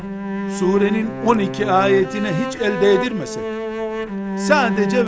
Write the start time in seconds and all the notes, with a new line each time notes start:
0.00 G3
1.04 C3
2.03 C4
2.57 B3
3.08 A3
4.07 G3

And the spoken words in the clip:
surenin 12 ayetine hiç elde edilmesek, sadece